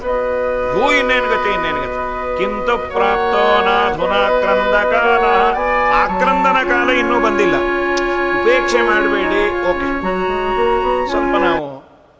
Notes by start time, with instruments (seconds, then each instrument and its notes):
0.00 bassoon B3, clarinet F#4, oboe B4, flute D#5
2.89 bassoon A#3, oboe C#5, flute F#5
3.97 bassoon B3, oboe B4, flute D#5
5.01 bassoon A#3, oboe C#5, flute F#5
5.53 bassoon B3, oboe D5, flute G#5
6.07 bassoon F#3, oboe C#5, flute A5
6.60 bassoon C#4, clarinet F4, flute G#5
8.70 bassoon A#3
8.93 bassoon C#4
9.21 bassoon D#4
9.49 bassoon F4
9.75 bassoon C#4
10.01 bassoon F#3, clarinet F#4, flute A#5
10.27 bassoon G#3
10.55 bassoon A#3
10.81 bassoon B3
11.06 bassoon C#4, clarinet F4, flute G#5
11.33 oboe B4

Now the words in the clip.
ಅಯ್ಯೋ, ಇನ್ನೇನು ಗತಿ ಇನ್ನೇನು ಗತಿ. ಕಿಂತು ಪ್ರಾಪ್ತೋ ನಾಧುನಾಕ್ರಂದ ಕಾಲ ಆಕ್ರಂದನ ಕಾಲ ಇನ್ನೂ ಬಂದಿಲ್ಲ. ಉಪೇಕ್ಷೆ ಮಾಡಬೇಡಿ, ಓಕೆ. ಸ್ವಲ್ಪ ನಾವು